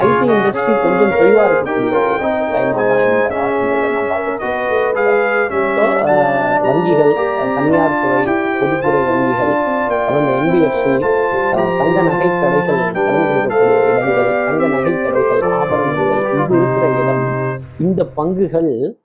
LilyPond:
<<
  \new Staff \with { instrumentName = "trumpet" } { \time 4/4 \tempo 4 = 109 cis''8 dis''8 f''2 g''4~ | g''4 gis''4 e''2 | dis''4 f''4 e''4 a''4 | ais''2 a''4 g''4 |
a''2 g''2 | a''4 ais''4 a''4. g''8~ | g''8 f''2 e''8 d''8 c''8 | d''2 c''2 | }
  \new Staff \with { instrumentName = "horn" } { \time 4/4 gis'4 cis''4. c''8 ais'4 | dis''8 cis''8 c''4 gis'4. ais'8 | b'2 cis''4 d''4~ | d''2.~ d''8 c''8~ |
c''4 d''2 c''4~ | c''2.~ c''8 b'8~ | b'8 c''4 d''4 c''4.~ | c''4 b'4 g'2 | }
  \new Staff \with { instrumentName = "trombone" } { \time 4/4 f'8 fis'8 gis'4 ais'8 gis'8 g'8 f'8 | dis'2 cis'2 | fis'4 gis'4 cis'4 d'4~ | d'4 g'4 f'4 g'4 |
f'2. e'4 | f'4 g'4 f'4 e'8 d'8~ | d'8 a'4 g'2~ g'8 | a'8 f'8 d'8 g'16 f'16 dis'2 | }
  \new Staff \with { instrumentName = "tuba" } { \time 4/4 cis4 cis'8 c'8 ais4 dis'8 cis'8 | c'8 ais8 gis4 cis'2 | b8 a8 gis4 g4 fis4 | g8 a8 ais8 c'8 d'4 e'4 |
f'8 e'8 d'8 c'8 ais4 c'8 ais8 | a8 g8 f8 e8 f4. g8~ | g8 a4 b4 c'4 a8 | f8 d8 g4 c2 | }
>>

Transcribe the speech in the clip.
ஐடி இண்டஸ்ட்ரி கொஞ்சம் தொய்வாக இருக்கக்கூடிய ஒரு டைமாக தான் இந்த வா இந்த இதை நான் பார்த்துட்டு இருக்கேன் இந்த அமைப்பை. ஸோ வங்கிகள் தனியார் துறை பொதுத்துறை வங்கிகள் அப்புறம் இந்த என்பிஎஃப்சி தங்க நகை கடைகள் கடன் கொடுக்கக்கூடிய இடங்கள் தங்க நகை கடைகள் ஆபரணங்கள் இது இருக்கிற இடம் இந்த பங்குகள்